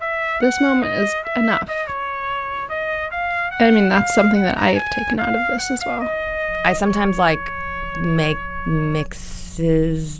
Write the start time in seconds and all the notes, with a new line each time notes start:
0.00 E5
0.41 F#5
0.82 D#5
1.24 E5
1.68 D#5
1.87 C#5
2.69 D#5
3.11 F5
3.51 F#5
3.94 F5
4.34 F#5
4.56 A#5
4.74 G#5
5.17 F5
5.58 F#5
5.80 F5
6.00 D#5
6.83 C#5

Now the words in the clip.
This moment is enough. I mean that's something that i've taken out of this as well. I sometimes like make mixes